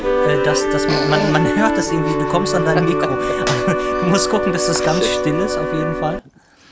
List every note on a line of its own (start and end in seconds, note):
0.00 0.31 B3
0.00 6.19 D4
0.00 1.25 G4
0.00 0.59 B4
0.32 0.63 C4
0.59 2.45 A4
0.65 1.87 D4
1.25 1.56 F#4
1.58 1.86 E4
1.86 3.10 D3
1.86 6.19 F#4
2.48 2.63 D5
2.64 2.80 A4
2.80 6.19 D5
3.13 6.19 B3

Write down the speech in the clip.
äh, dass, dass man, man, man hört das irgendwie, du kommst an dein Mikro. du musst gucken, dass es ganz Shit. still ist, auf jeden Fall.